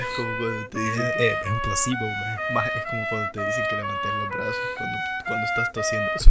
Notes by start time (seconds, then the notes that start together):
0.00 B4
0.74 C#5
0.96 D#5
1.44 C#5
1.91 F#5
2.37 D#5
2.84 E5
3.36 D#5
3.82 C#5
4.30 B4
4.76 F#5
5.24 F5
5.76 D#5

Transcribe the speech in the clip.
es como cuando te dicen Es, que. eh, es un placebo, maje. Más es como cuando te dicen que levantes los brazos cuando, cuando estás tosiendo. Eso